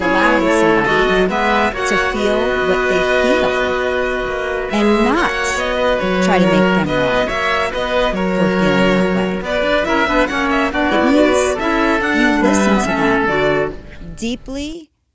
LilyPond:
<<
  \new Staff \with { instrumentName = "violin" } { \time 4/4 \tempo 4 = 140 cis''2 dis''4 e''4 | fis''4 dis''2.~ | dis''2. e''4 | fis''4 dis''4 cis''2 |
dis''4 e''4 dis''4 cis''4~ | cis''2 d''4 e''4 | fis''8 e''8 d''2 e''4 | fis''4 e''2 d''4 | }
  \new Staff \with { instrumentName = "oboe" } { \time 4/4 gis'4 a'2 b'4 | cis''4 b'2.~ | b'1 | cis''4. b'4. ais'4 |
b'4 cis''4 b'4 ais'4~ | ais'2 b'4 ais'8 b'8 | cis''4 fis'4 b'4 a'4~ | a'4 b'4 a'2 | }
  \new Staff \with { instrumentName = "clarinet" } { \time 4/4 e'2 fis'4 b4 | fis'1~ | fis'2. gis'4 | fis'1~ |
fis'1~ | fis'2. e'8 d'8 | cis'4 d'8 e'8 fis'4 e'4 | d'4. cis'16 b16 cis'4 fis'4 | }
  \new Staff \with { instrumentName = "cello" } { \time 4/4 cis'8 b8 a4 gis8 fis8 gis4 | ais4 b2.~ | b2 ais4 gis4 | ais4 b4 fis2 |
b4 ais4 b4 fis4~ | fis2 b8 d'8 cis'8 b8 | ais4 b2 cis'4 | d'4 g4 a4 d4 | }
>>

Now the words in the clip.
allowing somebody to feel what they feel and not try to make them wrong for feeling that way. It means you listen to them, deeply